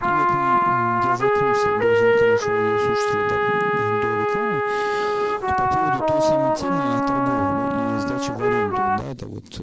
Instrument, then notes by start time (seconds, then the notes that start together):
trombone
0.01 F4
1.19 G#4
1.80 A#4
2.40 G#4
5.41 F#4
5.99 D#4
6.59 C#4
8.39 G#4
8.70 F#4